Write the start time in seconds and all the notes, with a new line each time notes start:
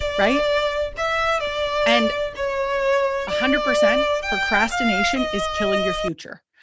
0.00 D5
0.97 E5
1.40 D5
2.35 C#5
3.28 D5
4.22 G5
4.70 F5
5.16 D#5